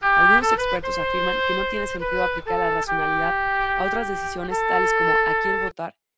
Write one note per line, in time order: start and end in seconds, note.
0.01 0.41 G4
0.41 0.57 A4
0.57 0.77 B4
0.82 1.99 C5
1.99 2.40 B4
2.45 2.86 A4
2.86 4.50 G4
4.50 5.71 A4